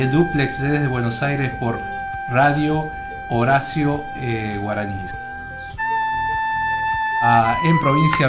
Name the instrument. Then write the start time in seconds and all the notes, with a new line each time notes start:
trumpet
0.00 G5
5.77 A5
7.42 B5
7.82 C6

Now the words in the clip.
el duplex desde Buenos Aires por Radio Horacio eh, Guaraní. Ah, en provincia